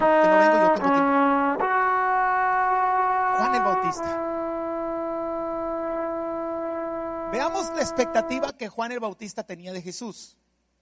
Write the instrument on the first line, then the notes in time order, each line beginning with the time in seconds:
trombone
0.00 D#4
0.80 C#4
1.60 F#4
3.95 E4